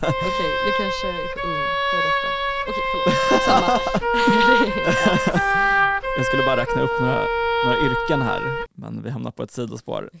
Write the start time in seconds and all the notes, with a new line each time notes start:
0.02 C5
1.36 C#5
2.65 C5
4.01 A#4
4.66 C5
5.34 G4
6.02 C5
6.67 A#4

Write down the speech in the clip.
Okej, jag kanske är för ung för detta. Okej, förlåt. Samma. ja. Jag skulle bara räkna upp några, några yrken här, men vi hamnar på ett sidospår.